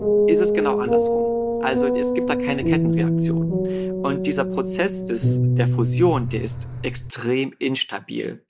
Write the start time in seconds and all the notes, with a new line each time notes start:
0.00 G#3
0.87 A#3
1.73 B3
2.62 E3
3.49 F#3
5.22 B2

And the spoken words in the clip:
ist es genau andersrum. Also es gibt da keine Kettenreaktion. Und dieser Prozess des, der Fusion, der ist extrem instabil.